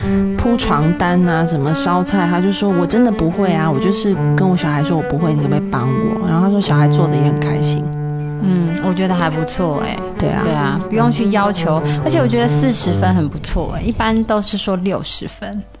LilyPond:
\new Staff \with { instrumentName = "double bass" } { \time 4/4 \tempo 4 = 145 g4 c'8 a8 d'8 c'8 b4 | cis'4 d'4. cis'8 b8 a8 | g4 a4 d4 d'8 cis'8 | b8 a8 g4 a2 |
d1~ | d4 d'4 c'8 b8 c'8 a8 | fis8 gis8 a8 g8 fis8 d8 g8 fis8 | e8 d8 c4 d4 g,4 | }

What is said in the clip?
铺床单啊，什么烧菜，他就说我真的不会啊，我就是跟我小孩说我不会，你可不可以帮我？然后他说小孩做的也很开心。嗯，我觉得还不错哎、对啊，对啊，不用去要求，而且我觉得四十分很不错哎、一般都是说六十分。